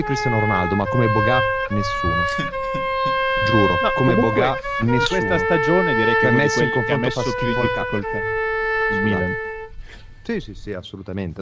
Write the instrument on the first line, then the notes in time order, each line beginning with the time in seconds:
oboe
0.00 G#4
0.84 C5
1.69 C#5
2.51 C5
4.62 C#5
4.87 A#4
5.09 A4
7.17 B4
8.02 A4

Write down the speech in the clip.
e Cristiano Ronaldo, ma come Boga nessuno. Giuro, No, come comunque, Boga In nessuno. questa stagione direi che Cioè, Messi in che ha confronto fa messo più in difficoltà il Scusate. Milan. Sì, sì, sì, assolutamente.